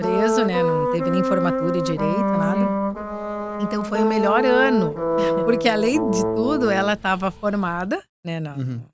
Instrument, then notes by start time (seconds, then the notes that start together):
bassoon
0.00 A3
0.51 B3
0.97 C4
1.96 G3
2.93 G#3
3.92 A3
4.94 E3
5.90 A2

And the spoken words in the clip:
preso, né? Não teve nem formatura e direito, nada. Sim. Então foi o melhor ano. Porque além de tudo, ela estava formada, né, no, Uhum.